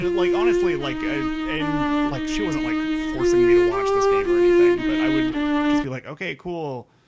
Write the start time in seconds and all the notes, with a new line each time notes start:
0.01 F4
0.80 D#4
1.59 D4
2.12 D#4
3.18 F4
3.71 G4
4.25 F4
4.77 D#4
5.33 D4